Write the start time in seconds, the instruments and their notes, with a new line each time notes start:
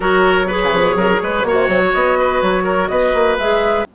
0.00 bassoon F#3, clarinet F#4, oboe A#4, flute C#5
0.47 clarinet G#4, oboe B4
0.73 bassoon F3
0.95 bassoon F#3, oboe A#4
1.22 bassoon G#3, oboe B4
1.43 bassoon A#3, clarinet F#4, oboe C#5
1.68 bassoon F#3
1.93 bassoon B3, flute D#5
2.18 oboe B4
2.42 bassoon F#3, flute C#5
2.63 oboe A#4
2.88 bassoon B3, oboe B4, flute D#5
3.13 bassoon A#3
3.38 bassoon G#3, clarinet G#4, flute E5